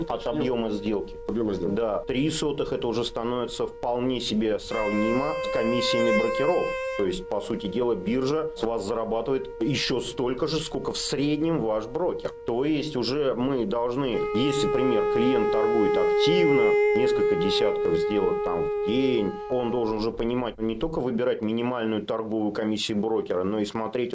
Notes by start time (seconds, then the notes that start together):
0.00 A#4
4.71 C5
7.05 A#4
14.12 G#4